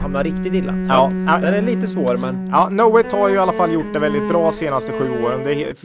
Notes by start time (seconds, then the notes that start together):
0.00 F#3
3.02 B3
3.41 A3
3.82 G#3
4.56 A3